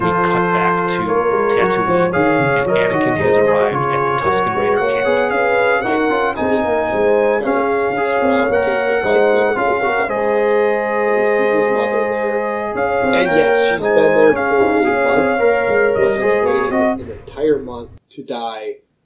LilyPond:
<<
  \new Staff \with { instrumentName = "trumpet" } { \time 4/4 \tempo 4 = 113 c''2 cis''2 | f''4 dis''2 cis''4~ | cis''4 fis''4 f''4 fis''4 | gis''2 f''2 |
fis''2 f''4 dis''4~ | dis''1 | f''4 g''4 gis''4 f''4~ | f''2 dis''4 cis''8 dis''8 | }
  \new Staff \with { instrumentName = "horn" } { \time 4/4 a'2 ais'4. c''8 | cis''2 c''4 gis'4 | ais'8 b'8 cis''4 b'4 ais'4 | gis'8 ais'8 c''4 gis'4 cis''4~ |
cis''4 c''4 gis'8 ais'8 c''4~ | c''1 | cis''2 c''4 gis'4 | cis''2~ cis''8 c''8 ais'8 dis''8 | }
  \new Staff \with { instrumentName = "trombone" } { \time 4/4 f'2. fis'4 | gis'4 ais'8 fis'8 dis'8 gis'16 fis'16 f'4 | fis'4. gis'4. fis'8 f'8 | dis'2 cis'4 gis'4 |
ais'4 dis'4 f'8 fis'8 gis'4~ | gis'1~ | gis'4 ais'4 dis'4 cis'4 | gis'4 ais'4. gis'4 fis'8 | }
  \new Staff \with { instrumentName = "tuba" } { \time 4/4 f2 ais8 gis8 fis8 f8 | dis8 cis8 fis8 dis8 gis4 cis4 | fis8 gis8 ais8 b8 cis'4 dis'8 cis'8 | c'8 ais8 gis4 cis'4. c'8 |
ais4 gis4 cis'4 gis4~ | gis1 | cis'8 c'8 ais4 gis4 cis'8 dis'8 | cis'8 c'8 ais8 gis8 g8 gis8 ais8 c'8 | }
>>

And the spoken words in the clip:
we cut back to Tatooine, and Anakin has arrived at the Tusken Raider camp. right, and he he kind of sneaks around, takes his lightsaber, opens up a hut, and he sees his mother there. And yes, she's been there for a month, but has waited an entire month to die